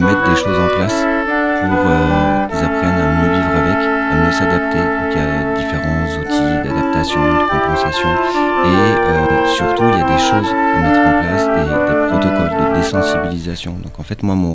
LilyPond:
<<
  \new Staff \with { instrumentName = "flute" } { \time 4/4 \tempo 4 = 144 b'8 cis''8 d''4 e''4 fis''4~ | fis''4 g''4 e''2~ | e''1~ | e''2. fis''4 |
a''2 g''4 a''4~ | a''4 g''2 f''8 g''8~ | g''4 a''4 f''4 e''4 | d''4 e''2 d''4 | }
  \new Staff \with { instrumentName = "oboe" } { \time 4/4 fis'4 b'4 a'2 | b'2 a'2~ | a'1~ | a'1~ |
a'4 d''4. c''4. | d''2 c''4. d''8 | c''8 ais'8 a'2~ a'8 g'8 | fis'4 b'4 a'8 g'8 fis'4 | }
  \new Staff \with { instrumentName = "clarinet" } { \time 4/4 d'8 e'8 fis'4 e'4 d'4~ | d'2 cis'2~ | cis'1~ | cis'2. d'4 |
e'4 f'4 g'4 f'4~ | f'2 e'4 f'4 | e'2 d'4 cis'4 | d'2 cis'4 a4 | }
  \new Staff \with { instrumentName = "bassoon" } { \time 4/4 b2 cis'4 d'4 | b4 g4 a2~ | a1~ | a2. d'4 |
cis'4 d'4 e'4 f'8 e'8 | d'8 c'8 ais2 a8 ais8 | c'4 cis'4 d'4 a4 | b8 a8 g4 a4 d4 | }
>>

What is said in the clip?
mettre des choses en place pour euh, qu'ils apprennent à mieux vivre avec, à mieux s'adapter. Donc il y a différents outils d'adaptation, de compensation, et euh, surtout il y a des choses à mettre en place, des, des protocoles de désensibilisation. Donc en fait moi mon